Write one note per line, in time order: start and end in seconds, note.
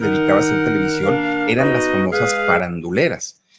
0.00 1.03 D#3
0.00 1.03 D#4
0.00 1.55 A#4
0.00 1.02 F#5
1.02 1.56 A#3
1.02 1.55 D4
1.02 1.54 F5
1.57 2.09 B3
1.57 2.08 D#4
1.57 2.09 F#4
1.57 2.09 D#5
2.08 2.60 G#3
2.08 2.60 G#4
2.08 2.60 B4
2.08 2.60 F5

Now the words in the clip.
dedicaba a hacer televisión eran las famosas faranduleras